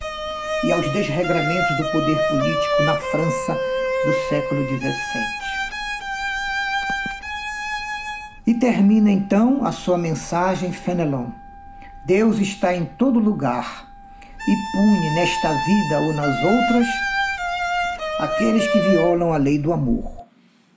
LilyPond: \new Staff \with { instrumentName = "violin" } { \time 4/4 \tempo 4 = 100 dis''2 f''4 dis''4 | d''4 c''2. | gis''4 g''8 gis''8 g''2 | gis''2 g''2~ |
g''1~ | g''1 | a''2. f''4 | g''4 f''4 dis''4 d''4 | }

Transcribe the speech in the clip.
e aos desregramentos do poder político na França do século XVII. E termina então a sua mensagem Fenelon. Deus está em todo lugar e pune nesta vida ou nas outras aqueles que violam a lei do amor.